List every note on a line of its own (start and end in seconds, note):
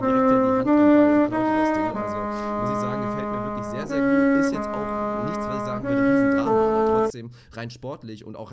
0.00 0.64 C4
0.64 1.29 D4
1.31 1.93 D#4
1.93 3.87 G#3
3.87 4.52 C#4
4.52 5.81 G#3
5.82 6.44 C#4
6.44 7.09 A3